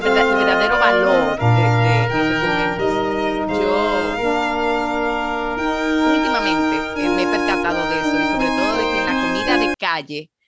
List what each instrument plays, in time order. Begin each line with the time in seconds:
0.00 tuba A3, saxophone C4, oboe F4, violin F5
0.34 violin D#5
0.69 tuba A#3, saxophone A#3, violin D5
1.03 saxophone C4, violin D#5
1.37 tuba A#2, saxophone D4, oboe A#4, violin F5
2.08 tuba D#3, saxophone D#4, violin G5
2.41 tuba F3, saxophone D4
2.77 tuba G3, saxophone D#4, violin D#5
3.47 tuba G#3, oboe C5, violin F5
4.17 tuba A#3, saxophone D4, oboe A#4
5.56 tuba D#4, saxophone D#4, violin G5
6.94 tuba D4, saxophone F4, violin G#5
7.68 tuba D#4, saxophone D#4, violin G5
8.02 tuba D4
8.35 tuba C4, oboe C5, violin G#5
8.72 tuba A#3, violin G5
9.07 tuba C4, violin G#5
9.43 tuba D4, saxophone F4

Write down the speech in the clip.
verdad, el verdadero valor de, de, lo que comemos. Yo últimamente eh, me he percatado de eso y sobre todo de que en la comida de calle